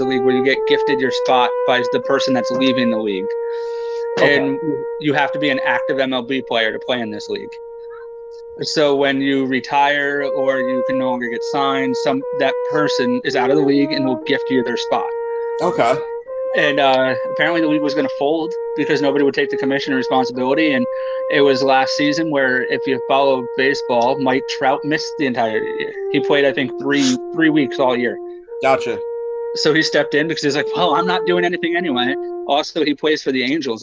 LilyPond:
\new Staff \with { instrumentName = "horn" } { \time 4/4 \tempo 4 = 59 g'8 a'8 b'4 c''4 ais'4~ | ais'4 c''4 ais'2~ | ais'2 c''4 ais'4 | b'4 g'8 dis'8 ais'2 |
c''2 ais'4 gis'8 ais'8 | c''2 ais'2~ | ais'4 a'8 g'8 f'2 | ais'2 a'4 f'4 | }